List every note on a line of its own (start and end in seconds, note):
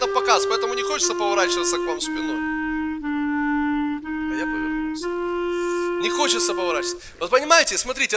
0.00 0.99 G4
0.99 1.99 F4
2.00 3.00 D#4
3.00 4.00 D4
4.01 5.00 D#4
5.00 7.00 F4